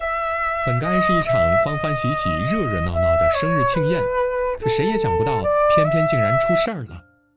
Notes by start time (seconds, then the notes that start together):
0.00 E5
0.82 D#5
1.25 E5
1.65 D#5
2.93 E5
3.34 C#5
3.73 B4
4.61 A4
5.42 D5
5.84 E5